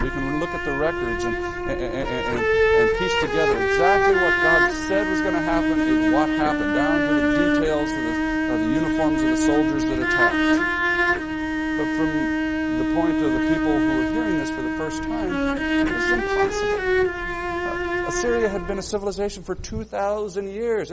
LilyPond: \new Staff \with { instrumentName = "cello" } { \time 4/4 \tempo 4 = 102 f'2.~ f'8 ais'8 | a'4 ais'8 gis'8 g'4 f'4 | dis'2. d'4~ | d'4 dis'2.~ |
dis'4 f'8 dis'8 f'4 dis'4~ | dis'1~ | dis'2 cis'8 dis'8 f'8 g'8 | gis'8 fis'8 f'2. | }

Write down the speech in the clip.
We can look at the records and, and, and, and piece together exactly what God said was going to happen is what happened, down to the details of the, of the uniforms of the soldiers that attacked. But from the point of the people who were hearing this for the first time, this is impossible. Uh, Assyria had been a civilization for 2,000 years.